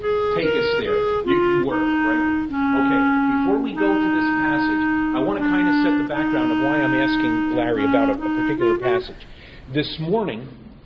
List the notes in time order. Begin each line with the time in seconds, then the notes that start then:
0.00 G#4
0.41 A#4
0.84 G#4
1.24 F4
1.68 D#4
2.48 C#4
3.73 D#4
5.36 D4
6.11 D#4
7.74 C#4
8.17 D#4
8.57 F4
8.79 F#4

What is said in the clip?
take us there, you, you were right. Okay. Before we go to this passage, I want to kind of set the background of why I'm asking Larry about a, a particular passage. This morning